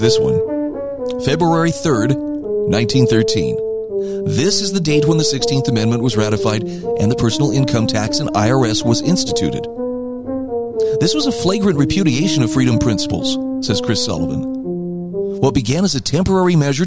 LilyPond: \new Staff \with { instrumentName = "tuba" } { \time 4/4 \tempo 4 = 123 a4 d'8 cis'8 b4 cis'4 | d'4 gis4 a2 | g2 a4 ais4~ | ais8 gis8 g8 f8 ais4 dis'8 d'8 |
c'8 d'8 dis'4 d'8 c'8 ais4 | b4 c'8 ais8 a4 ais4 | dis4 dis'4 d'4 c'4 | b4 c'4 f4 g4 | }